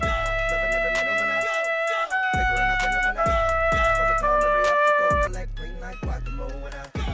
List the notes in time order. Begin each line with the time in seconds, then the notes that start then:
0.00 E5
2.10 F#5
3.16 E5
4.22 D5